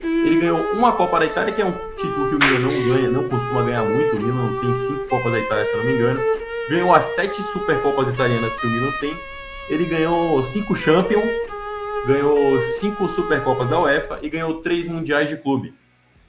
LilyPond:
\new Staff \with { instrumentName = "viola" } { \time 4/4 \tempo 4 = 136 e'4 gis'4 a'2~ | a'8 g'4 fis'2 gis'8~ | gis'8 a'4 g'2 c''8~ | c''8 ais'4. a'8 ais'4.~ |
ais'8 gis'2 cis''4 dis''8~ | dis''8 cis''2.~ cis''8~ | cis''8 b'8 ais'4 gis'2 | ais'4 gis'2. | }